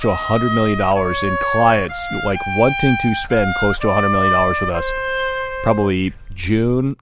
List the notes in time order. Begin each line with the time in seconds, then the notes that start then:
0.00 D#5
0.94 C#5
1.88 F5
2.34 G5
3.29 F5
3.80 D5
4.73 C5